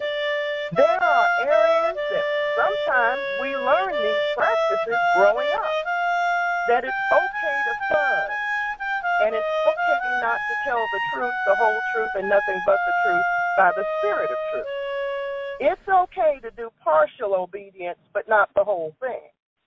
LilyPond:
\new Staff \with { instrumentName = "clarinet" } { \time 4/4 \tempo 4 = 123 d''4. e''8 f''4 e''4 | d''2 cis''2 | d''4 e''4 f''4 d''8 dis''8 | f''2 g''4 gis''4 |
g''4 gis''4 g''8 f''8 dis''4 | f''8 fis''8 gis''4 ais''4 fis''4~ | fis''4 gis''4 f''2 | dis''2 cis''2 | }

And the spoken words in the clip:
There are areas that sometimes we learn these practices growing up, that it's okay to fudge, and it's okay not to tell the truth, the whole truth, and nothing but the truth by the spirit of truth. It's okay to do partial obedience, but not the whole thing.